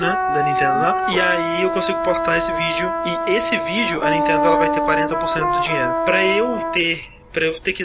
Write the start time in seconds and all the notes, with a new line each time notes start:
0.00 F#4
1.15 E4
4.00 D4
5.10 E4
5.39 F4
5.67 E4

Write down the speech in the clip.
né? Da Nintendo lá. E aí eu consigo postar esse vídeo. E esse vídeo, a Nintendo ela vai ter 40% do dinheiro. Pra eu ter pra eu ter que